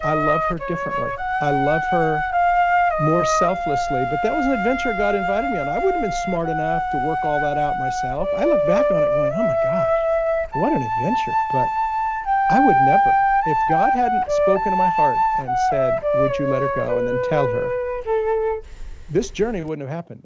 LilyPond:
\new Staff \with { instrumentName = "flute" } { \time 4/4 \tempo 4 = 103 dis''4 cis''4 fis''2 | f''4 dis''4 f''2~ | f''2. fis''4~ | fis''2 d''2 |
e''2 a''2~ | a''4 g''2 a''8 g''8 | fis''8 d''8 a''4. fis''8 e''8 d''8 | cis''4 b'2 a'4 | }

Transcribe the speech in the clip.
I love her differently. I love her more selflessly, but that was an adventure God invited me on. I wouldn't have been smart enough to work all that out myself. I look back on it going, oh my gosh, what an adventure. But I would never if God hadn't spoken to my heart and said, Would you let her go? and then tell her, this journey wouldn't have happened.